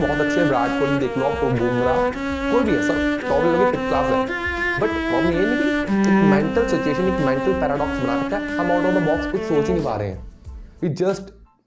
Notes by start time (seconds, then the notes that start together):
0.00 D4
0.54 C#4
1.01 A#3
1.59 B3
2.13 C#4
2.66 D4
3.21 B3
3.74 C4
4.27 F4
4.80 E4
5.33 D4
5.87 G3
6.41 C4
7.78 C#4
8.31 D4
9.34 A3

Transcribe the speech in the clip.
बहुत अच्छी है। विराट कोहली देख लो आप, बुमराह, कोई भी है, सब टॉप लेवल की फिट क्लास है। बट प्रॉब्लम ये नहीं कि एक मेंटल सिचुएशन एक मेंटल पैराडॉक्स बना रखा है। हम आउट ऑफ़ द बॉक्स कुछ सोच ही नहीं पा रहे हैं। We just